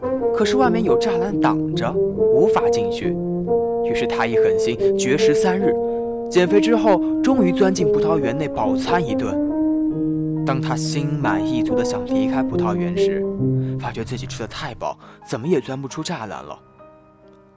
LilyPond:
\new Staff \with { instrumentName = "tuba" } { \time 4/4 \tempo 4 = 139 c'8 ais8 gis8 f8 ais4 dis4 | f8 g8 a4 ais4 f4 | ais2 a4 g4 | a4 ais2 dis'4~ |
dis'4 c'4 gis4 cis'4 | c'8 ais8 c'8 d'8 dis'4 dis4~ | dis2 dis'4 b4 | c'4 f4 g4 c4 | }